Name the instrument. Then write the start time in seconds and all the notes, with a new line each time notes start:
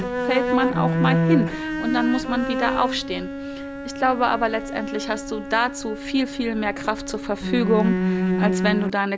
cello
0.00 B3
0.73 E3
1.50 D#4
2.24 C4
2.97 C#4
7.41 F#3